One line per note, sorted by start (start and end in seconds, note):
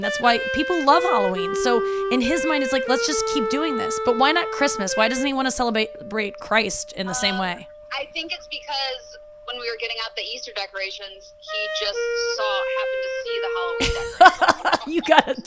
0.01 0.23 D5
0.23 0.89 C5
0.89 1.33 B4
1.34 2.22 G4
2.22 2.86 C5
2.86 3.08 A#4
3.09 4.86 A4
4.87 5.29 C5
5.29 11.46 D5
11.46 11.91 D#5
11.93 12.36 A#4
12.36 13.25 C5
13.25 14.13 A#4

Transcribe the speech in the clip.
That's why people love Halloween. So, in his mind, it's like, let's just keep doing this. But why not Christmas? Why doesn't he want to celebrate Christ in the same way? I think it's because when we were getting out the Easter decorations, he just saw happened to see the Halloween decorations. you gotta,